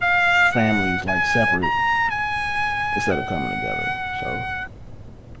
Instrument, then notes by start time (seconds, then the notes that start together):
trumpet
0.00 F5
0.51 F#5
1.06 G#5
1.61 A#5
2.10 G#5
3.11 F#5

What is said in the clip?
families like separate instead of coming together. So